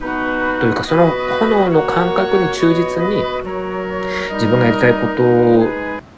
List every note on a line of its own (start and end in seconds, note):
0.00 0.84 B2
0.00 0.86 D#4
0.00 0.87 F#4
0.00 0.84 B4
0.84 1.72 B3
0.84 4.31 F#4
0.84 1.71 B4
0.84 1.70 D#5
1.71 2.57 A#3
1.71 2.98 C#5
1.71 2.57 F#5
2.58 3.43 B3
2.58 3.43 D#5
2.98 3.41 B4
3.43 4.29 F#3
3.43 5.59 A#4
3.43 4.28 C#5
4.28 5.15 G3
4.28 5.99 D#4
4.28 5.14 D#5
5.14 5.99 G#3
5.14 5.99 B4
5.59 5.99 G#4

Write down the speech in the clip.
というかその炎の感覚に忠実に自分がやりたいこと